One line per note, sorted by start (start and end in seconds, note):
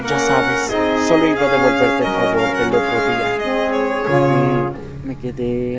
0.00 0.67 A#3
0.00 0.69 C#4
0.00 0.68 A#4
0.00 0.68 F#5
0.68 1.36 C4
0.68 1.35 D#4
0.68 2.03 G#4
0.68 1.36 D#5
1.35 3.37 C#4
1.35 2.04 C#4
1.35 2.01 F5
2.01 2.71 F#3
2.01 2.70 A#4
2.01 2.35 D#5
2.38 2.54 F5
2.54 2.71 F#5
2.71 4.05 G#3
2.71 4.74 G#4
2.71 3.38 F5
3.38 4.06 C4
3.38 3.71 D#5
3.71 4.73 C#5
4.06 4.75 C#3
4.06 4.73 F4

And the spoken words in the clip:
ya sabes, solo iba a devolverte el favor del otro día. Me, me quedé